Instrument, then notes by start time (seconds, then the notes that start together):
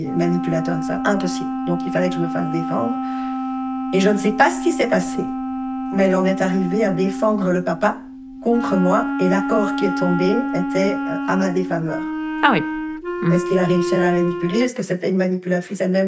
clarinet
0.00 C4
8.48 C#4
11.85 D#4
13.02 F4